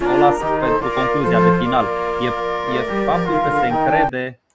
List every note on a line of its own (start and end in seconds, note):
0.00 0.41 A#3
0.00 0.40 D4
0.00 0.39 F4
0.00 0.60 A#4
0.40 0.81 D#3
0.40 0.81 D#4
0.40 0.61 G4
0.60 0.82 A4
0.60 0.81 C5
0.81 1.23 A#3
0.81 2.86 F4
0.81 1.22 A#4
0.81 1.22 D5
1.22 1.64 F3
1.22 1.63 A4
1.22 1.64 C5
1.64 2.67 A#3
1.64 4.09 A#4
1.64 3.28 D5
2.67 2.88 A3
2.88 3.11 G3
2.88 3.25 G4
3.12 3.26 F3
3.25 3.47 D#3
3.25 3.66 F4
3.25 3.69 F5
3.47 3.68 D3
3.68 4.09 D#3
3.68 3.90 D#4
3.68 4.09 G5
3.90 4.09 D4